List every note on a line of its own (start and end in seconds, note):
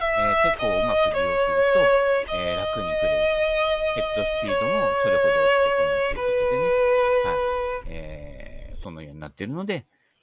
0.00 0.56 E5
0.59 1.13 D#5
1.13 2.24 C#5
2.27 4.47 D#5
4.47 6.14 C#5
6.16 7.82 B4